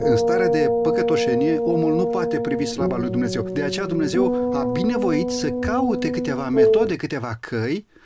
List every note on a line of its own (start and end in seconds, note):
0.00 2.76 A#3
2.79 4.13 F#3
4.13 6.53 B3
6.53 6.88 A3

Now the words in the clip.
În starea de păcătoșenie, omul nu poate privi slava lui Dumnezeu. De aceea Dumnezeu a binevoit să caute câteva metode, câteva căi